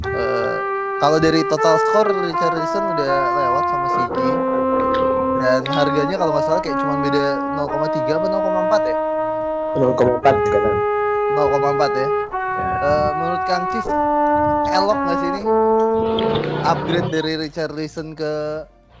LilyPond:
\new Staff \with { instrumentName = "trombone" } { \time 4/4 \tempo 4 = 117 g'2. a'4 | g'8 f'8 e'4 f'2 | c'2. cis'4 | dis'4 cis'2 dis'4~ |
dis'1 | gis'1 | fis'2. d'4~ | d'4 cis'4 a2 | }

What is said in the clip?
kalau dari total skor Richard Listen udah lewat sama Sigi dan harganya kalau nggak salah kayak cuman beda 0,3 apa 0,4 ya? 0,4 sekarang. 0,4 ya. Ya. Eh, menurut Kang Cis elok nggak sih ini? Upgrade dari Richarlison ke